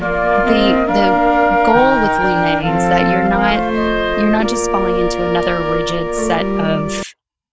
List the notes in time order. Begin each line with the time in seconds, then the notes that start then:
0.00 A#3 F4 D5
0.44 C4 D#5
0.86 D4 A#4 F5
1.72 D#3 D#4 G5
2.21 D4
2.61 F3 C4 A4 F5
3.31 A#4
3.49 A3 F4 C5
3.73 D#5
4.41 A#3 A#4 D5
6.16 A3
6.37 G3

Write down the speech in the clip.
the the goal with Lunae is that you're not you're not just falling into another rigid set of